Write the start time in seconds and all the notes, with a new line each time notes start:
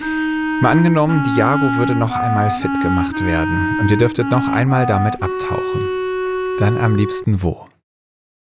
0.00 D#4
1.05 C#4
2.07 B3
2.59 C#4
3.10 D#4
4.15 C#4
4.66 B3
5.18 F#4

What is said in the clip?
Mal angenommen, die Jago würde noch einmal fit gemacht werden und ihr dürftet noch einmal damit abtauchen. Dann am liebsten wo?